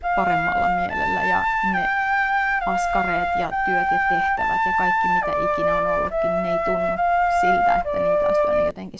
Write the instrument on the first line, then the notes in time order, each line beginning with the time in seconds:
flute
0.02 F5
0.89 A5
1.74 G5
2.60 F5
3.50 G5
4.37 A5
5.22 D5
6.10 E5
6.96 F5
7.83 D5